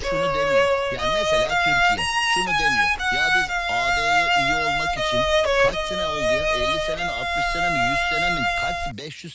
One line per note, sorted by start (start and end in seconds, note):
0.02 0.98 C#5
0.98 1.47 D#5
1.49 1.97 F5
1.97 2.46 A#5
2.46 2.96 G#5
2.99 3.48 F#5
3.48 4.96 F5
4.96 5.45 D#5
5.45 5.70 C#5
5.72 6.96 D#5
6.97 8.91 F5